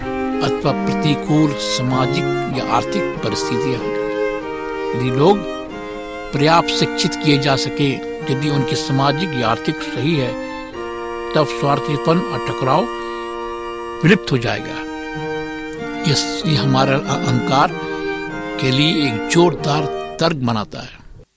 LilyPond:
<<
  \new Staff \with { instrumentName = "violin" } { \time 4/4 \tempo 4 = 95 g'8 gis'8 ais'4 c''4 f''4 | c''4 ais'4 c''4 ais'4 | dis''4 f''2.~ | f''4 g''2. |
a''4 ais''2.~ | ais''2. g''4~ | g''4 f''4 dis''4 f''4 | g''4 f''2 dis''4 | }
  \new Staff \with { instrumentName = "viola" } { \time 4/4 dis'2. f'4 | dis'8 f'8 g'4 gis'4 g'4~ | g'4 c''4 ais'2~ | ais'1 |
c''4 d''2.~ | d''2. ais'4~ | ais'2. gis'4 | g'4 c''4 ais'8 gis'8 g'4 | }
  \new Staff \with { instrumentName = "clarinet" } { \time 4/4 c'4 ais4 gis4. ais8 | c'8 cis'8 dis'2.~ | dis'2 d'2~ | d'4 dis'2.~ |
dis'4 f'2.~ | f'2. dis'4~ | dis'4 d'4 dis'4 d'4 | dis'2 d'4 ais4 | }
  \new Staff \with { instrumentName = "double bass" } { \time 4/4 c'4 g4 gis4 cis4 | gis4 dis4 gis4 dis'4 | c'4 gis4 ais2~ | ais4 dis2 dis'8 d'8 |
c'4 ais2.~ | ais2. dis'4 | dis4 ais4 g4 f4 | dis4 gis4 ais4 dis4 | }
>>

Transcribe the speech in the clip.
अथवा प्रतिकूल सामाजिक या आर्थिक परिस्थितियाँ हैं। यदि लोग पर्याप्त शिक्षित किए जा सके। यदि उनकी सामाजिक या आर्थिक सही है, तब स्वार्थीपन और टकराव विलुप्त हो जाएगा। ये हमारा अहंकार के लिए एक जोरदार तर्क बनाता है,